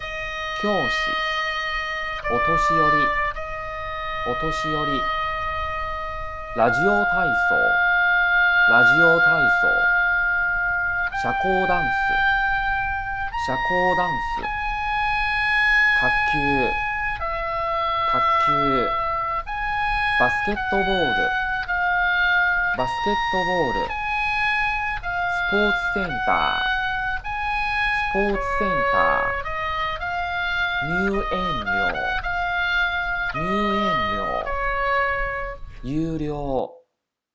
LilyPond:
\new Staff \with { instrumentName = "oboe" } { \time 4/4 \tempo 4 = 54 dis''2 d''4 dis''4~ | dis''2 f''2~ | f''2 g''2 | ais''4 gis''2~ gis''8 e''8~ |
e''4. gis''4 fis''4 f''8~ | f''8 ais''4 gis''4 f''4 fis''8~ | fis''8 gis''4 cis''4 dis''8 f''4 | dis''8 f''16 fis''16 f''4 dis''4 cis''4 | }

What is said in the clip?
教師、お年寄り、お年寄り、ラジオ体操、ラジオ体操、社交ダンス、社交ダンス、卓球、卓球、バスケットボール、バスケットボール、スポーツセンター、スポーツセンター、入園料、入園料、有料、